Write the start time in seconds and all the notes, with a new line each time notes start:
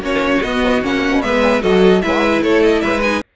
0.00 A#3 C#4 F#4 C#5
0.42 B3 D#5
0.82 A#3 C#4 F#5
1.21 G#3 B3 B4 E5
1.61 F#3 F#4 A4 D#5
2.02 G#3 E4 B4 E5
2.42 A3 A4 C#5
2.63 D#5
2.81 G#3 B4 E5
3.02 D#4 G#5